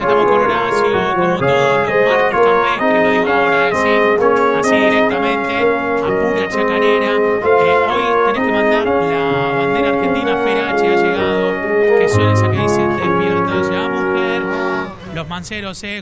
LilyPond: <<
  \new Staff \with { instrumentName = "trumpet" } { \time 4/4 \tempo 4 = 129 cis''2. f''4 | dis''4 cis''4 dis''4 f''4 | dis''4 cis''4 dis''4 f''4~ | f''4 dis''2. |
f''4 cis''4 dis''4 f''4~ | f''2 fis''4 f''4 | dis''2. cis''4~ | cis''4 ais'2. | }
  \new Staff \with { instrumentName = "horn" } { \time 4/4 gis'4 ais'4. c''8 cis''4 | c''4 ais'4 gis'2~ | gis'1 | ais'2 gis'2 |
c''4 ais'4 gis'2~ | gis'2 ais'4 f'4 | ais'4 gis'4. fis'8 f'4 | gis'4 fis'2. | }
  \new Staff \with { instrumentName = "trombone" } { \time 4/4 f'2 fis'4 gis'4~ | gis'8 fis'8 f'4 dis'4 cis'4 | c'4 cis'4 dis'4 cis'4~ | cis'2 c'2 |
f'2 dis'4 cis'4~ | cis'1~ | cis'4. ais8 c'4 gis4 | cis'1 | }
  \new Staff \with { instrumentName = "tuba" } { \time 4/4 cis'8 b8 ais8 gis8 fis8 f8 cis4 | gis4 ais4 c'4 cis'4 | gis4 ais4 c'4 cis'4 | ais4 fis4 gis2 |
a4 ais4 c'4 cis'4 | cis4 cis'8 c'8 ais4 gis4 | fis4 gis4 gis,4 cis4 | f4 fis2. | }
>>